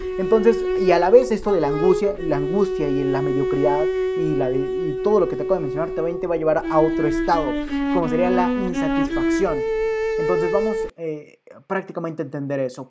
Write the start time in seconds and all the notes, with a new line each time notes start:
0.00 F#4
1.44 G#4
2.17 F#4
6.63 E4
7.32 D4
7.69 C#4
8.03 B3
8.73 C#4
9.09 E4
9.46 A4